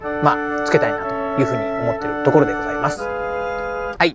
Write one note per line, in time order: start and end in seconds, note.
0.00 0.99 D4
0.00 2.95 A4
0.00 0.99 D5
0.00 1.00 F#5
0.99 1.97 C#4
0.99 1.49 C#5
0.99 1.99 E5
1.49 1.99 E5
1.98 2.95 D4
1.98 2.48 D4
1.98 2.97 F#5
2.50 2.97 D5
2.95 3.94 G#3
2.95 3.95 G#4
2.95 3.95 B4
2.95 3.95 F5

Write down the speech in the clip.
まあ、つけたいなというふうに思ってるところでございます。はい。